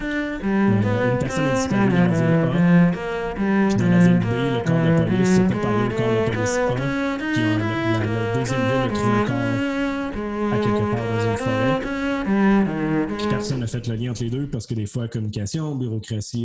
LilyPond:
\new Staff \with { instrumentName = "cello" } { \time 4/4 \tempo 4 = 142 d'4 g4 b4 c'4 | g8 f8 e4 f4 ais4 | g4 f4 ais4 e4 | fis4 gis4 a4 b4 |
cis'4 dis'4 e'4 ais4 | c'4 gis4 cis'2 | gis2 ais4 c'4 | cis'4 g4 dis4 gis4 | }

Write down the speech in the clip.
une personne est disparue dans la ville A, puis dans la ville B, le corps de police n'a pas parlé au corps de police A. Puis la, deuxième ville a trouvé un corps à quelque part dans une forêt. Puis personne n'a fait le lien entre les deux parce que des fois, communication, bureaucratie,